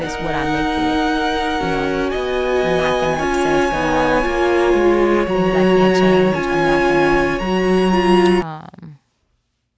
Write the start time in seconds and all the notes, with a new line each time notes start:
0.00 D#4 A#4 F#5
1.59 C#4 F#4
2.09 B3 D#5 G#5
3.17 C#4 F4 C#5
3.71 B3 D#4
4.22 A#3 F4
4.73 G#3
5.27 F#3 F#4 A#5
6.33 C#4 F4 G#5
7.39 F#3 F#4 A#5
7.91 F4